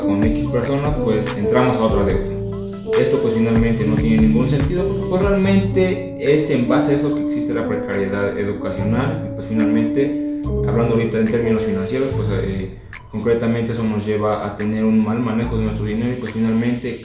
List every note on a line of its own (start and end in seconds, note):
0.00 0.45 D4
0.45 0.93 C#4
0.95 1.41 B3
1.41 1.89 A3
1.89 2.84 G3
2.85 3.80 A3
3.80 4.75 D3
4.76 5.71 G3
5.71 6.65 C#4
6.65 7.61 D4
7.62 8.58 B3
8.58 9.54 C#4
9.54 10.46 D4
10.46 11.41 G#3
11.41 12.36 A3